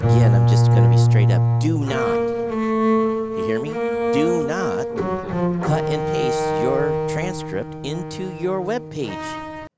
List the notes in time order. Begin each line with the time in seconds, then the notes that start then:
0.01 A#2
1.89 A#3
2.50 A3
3.72 A#3
4.99 F#3
5.31 F3
5.66 D#3
9.08 D#4